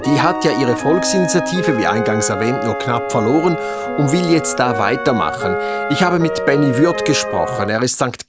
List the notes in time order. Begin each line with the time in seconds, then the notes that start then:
0.00 D#4 F#4 D#5 A#5
0.78 C4 D#4 G#5
1.54 G#3 G#4 C5
1.93 F#5
2.30 C#4 C#5 F5
3.10 G#3
3.85 B3
4.61 A#3 F#4 F#5
5.38 G#3 G#4 F5
6.17 F#3 A#4 D#5
6.92 G#3 G#4 C5
7.32 F#4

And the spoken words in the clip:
Die hat ja ihre Volksinitiative, wie eingangs erwähnt, nur knapp verloren und will jetzt da weitermachen. Ich habe mit Benny Würth gesprochen. Er ist St.